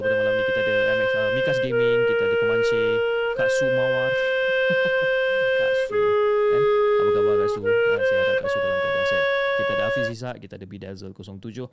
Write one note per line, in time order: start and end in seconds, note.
0.00 1.69 C5
1.69 3.35 A#4
3.35 5.88 C5
5.89 7.58 G#4
7.62 7.97 A#4
7.97 8.39 C5
8.42 10.11 C#5